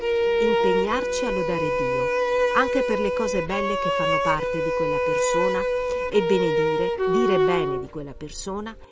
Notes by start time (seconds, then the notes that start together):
0.00 A#4
0.86 B4
3.50 C#5
4.37 B4
6.12 A#4
6.97 F#4